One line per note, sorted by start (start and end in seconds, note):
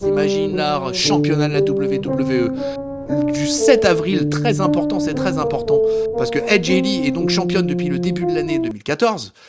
0.01 0.51 G3
0.51 1.03 F#3
1.04 1.52 D3
1.52 2.04 G3
2.07 2.56 C4
2.56 3.08 C#4
3.08 3.58 D4
3.58 4.09 A3
4.09 4.60 D3
4.61 5.12 D4
5.14 5.39 C4
5.41 5.65 A#3
5.65 6.13 A3
6.13 6.65 A#3
6.66 7.18 C4
7.18 8.21 F3
8.21 8.46 F4
8.46 8.71 E4